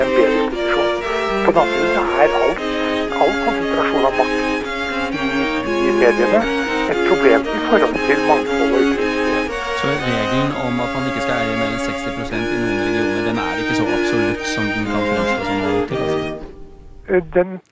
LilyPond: <<
  \new Staff \with { instrumentName = "violin" } { \time 4/4 \tempo 4 = 117 c''4 d''4 e''4 f''4 | cis''4 dis''4 f''4 dis''4 | gis''4 f''4 g''4 gis''4~ | gis''8 fis''4 f''4 dis''4 gis''8~ |
gis''8 f''8 fis''8 gis''4 fis''4.~ | fis''8 f''2.~ f''8 | gis''2 g''4 gis''4 | g''4 f''2 dis''4 | }
  \new Staff \with { instrumentName = "violin" } { \time 4/4 g'8 a'8 ais'2 c''4 | ais'4 gis'2.~ | gis'2 cis''2 | c''8 ais'4 gis'4 ais'4 gis'8~ |
gis'2~ gis'8 cis''4 dis''8~ | dis''8 cis''2.~ cis''8 | ais'1~ | ais'4 c''4 ais'8 gis'8 g'4 | }
  \new Staff \with { instrumentName = "viola" } { \time 4/4 dis'4 f'4 g'4 f'4~ | f'4 dis'4 cis'2 | dis'4 cis'4. dis'8 f'4 | dis'8 cis'8 dis'8 f'8 cis'8 ais4 dis'8~ |
dis'8 cis'4 dis'4 ais'4 gis'8~ | gis'1 | f'2 dis'4 f'4 | dis'4. d'16 c'16 d'4 ais4 | }
  \new Staff \with { instrumentName = "cello" } { \time 4/4 c'4 ais4 a8 g8 a4 | ais4 c'4 cis'2 | c'4 cis'8 c'8 ais4 gis4~ | gis8 ais8 c'8 cis'4 dis'4 c'8~ |
c'8 cis'4 c'4 ais4 c'8~ | c'8 cis'2.~ cis'8 | d'2 dis'4 d'4 | dis'4 gis4 ais4 dis4 | }
>>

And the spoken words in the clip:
en bedre posisjon. På den annen side så er alt, all konsentrasjon av makt i, i, mediene et problem i forhold til mangfold og ytringsfrihet. Så regelen om at man ikke skal eie mer enn 60% i noen regioner, den er ikke så absolutt som den kan fremstå som av og til, altså? Eh, den